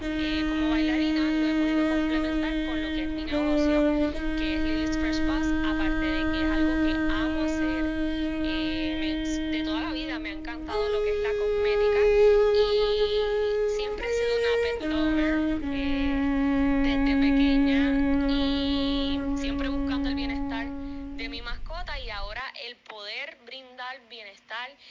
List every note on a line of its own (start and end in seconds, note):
0.00 3.29 D#4
3.30 4.12 D4
4.13 10.69 D#4
10.69 13.98 G#4
14.00 14.80 A#4
14.80 15.60 D#4
15.60 21.35 C#4